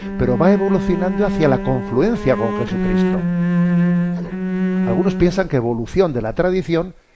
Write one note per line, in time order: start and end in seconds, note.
0.00 2.14 G3
2.14 2.67 G#3
2.70 3.17 F#3
3.17 4.24 F3
4.31 5.38 F#3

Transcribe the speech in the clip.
pero va evolucionando hacia la confluencia con Jesucristo. Algunos piensan que evolución de la tradición